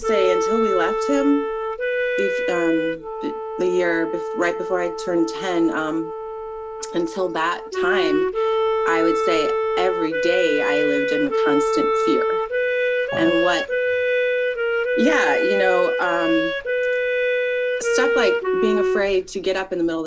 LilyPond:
\new Staff \with { instrumentName = "clarinet" } { \time 4/4 \tempo 4 = 101 a'2. b'4~ | b'4 a'2.~ | a'1~ | a'4 fis'4 a'2~ |
a'4 b'2 a'4~ | a'4 b'4 cis''4 b'4~ | b'8 ais'8 b'2 cis''4 | b'2 ais'4 fis'4 | }